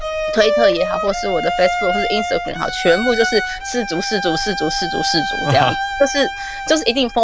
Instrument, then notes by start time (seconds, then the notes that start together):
violin
0.00 D#5
0.39 D5
0.76 D#5
1.11 F5
2.53 F#5
3.60 G5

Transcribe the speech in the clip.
推特也好，或是我的 Facebook 或是 Instagram 也好，全部就是氏族、氏族、氏族、氏族、氏族这样， 就是 就是一定疯。